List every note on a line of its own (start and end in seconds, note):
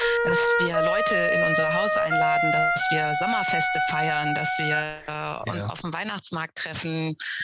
0.00 0.70 A#4
0.72 2.10 D#5
2.10 2.78 F5
2.78 4.88 F#5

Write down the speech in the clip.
dass wir Leute in unser Haus einladen, dass wir Sommerfeste feiern, dass wir äh, uns ja. auf dem Weihnachtsmarkt treffen.